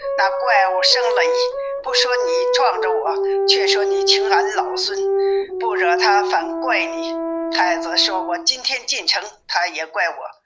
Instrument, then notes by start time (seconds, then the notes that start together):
horn
0.00 C#5
0.91 B4
1.51 C#5
1.85 B4
2.74 A4
3.04 G4
4.54 F#4
4.85 G4
5.48 F#4
6.37 E4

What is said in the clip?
那怪物生了疑，不说你撞着我，却说你请俺老孙，不惹他反怪你。”太子说：“我今天进城，他也怪我。”